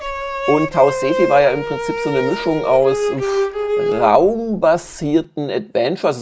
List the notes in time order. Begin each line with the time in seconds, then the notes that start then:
0.00 C#5
0.71 C5
1.41 A#4
2.82 G#4
3.18 G4
3.53 G#4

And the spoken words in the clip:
Und Tau City war ja im Prinzip so eine Mischung aus uff, raumbasierten Adventure, also